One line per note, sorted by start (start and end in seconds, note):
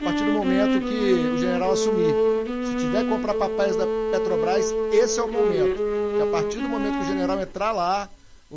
0.00 0.41 D4
0.42 0.81 C4
0.81 1.63 B3
1.64 2.46 A3
2.46 3.28 B3
3.30 5.34 A3
5.34 5.53 G#3
5.53 5.73 F#3
5.75 6.57 G#3
6.57 7.39 C#4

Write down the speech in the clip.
partir do momento que o general assumir. Se tiver que comprar papéis da Petrobras, esse é o momento. Que a partir do momento que o general entrar lá, o